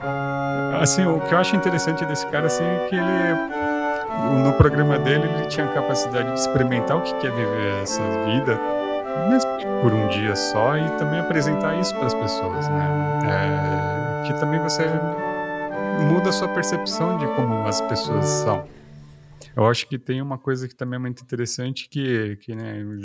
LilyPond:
<<
  \new Staff \with { instrumentName = "clarinet" } { \time 4/4 \tempo 4 = 103 f''2 fis''2 | d''4 g''4 fis''4 e''4 | d''2~ d''8 e''4 d''8~ | d''4. c''4 d''4 e''8~ |
e''8 d''4 g''4 fis''4 e''8~ | e''4. fis''2~ fis''8~ | fis''2 a''4 g''4~ | g''4 e''8 d''8 e''4 d''4 | }
  \new Staff \with { instrumentName = "saxophone" } { \time 4/4 gis'2 ais'2 | fis'4 e'4 a'4. g'8 | fis'4. g'2 a'8~ | a'8 b'4 a'4. g'4~ |
g'2~ g'8 fis'4 b'8~ | b'8 a'2.~ a'8~ | a'2. b'4~ | b'4 a'2. | }
  \new Staff \with { instrumentName = "horn" } { \time 4/4 cis'1 | b4 e'4 d'4 cis'4 | a4. d'4 c'4.~ | c'8 b4 e'4 d'4 c'8~ |
c'8 b8 c'8 d'2~ d'8~ | d'8 cis'4 d'2~ d'8~ | d'1~ | d'4. cis'16 b16 cis'4 fis'4 | }
  \new Staff \with { instrumentName = "double bass" } { \time 4/4 cis2 fis2 | b4 cis'4 d'4 a4 | d4. b4 c'4 fis8~ | fis8 gis4 a4 b4 c'8~ |
c'8 g8 a8 b4 a4 g8~ | g8 a4 d2~ d8~ | d4. e8 fis4 g4~ | g4 a2 d4 | }
>>